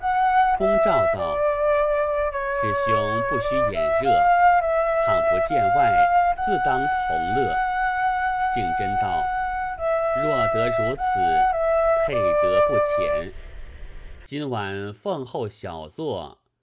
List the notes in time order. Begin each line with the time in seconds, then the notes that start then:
0.00 F#5
0.59 E5
1.17 D5
2.32 C#5
3.42 D5
3.74 E5
4.04 F5
4.61 E5
5.48 F5
6.35 F#5
9.78 E5
10.97 F#5
11.52 E5
12.10 D5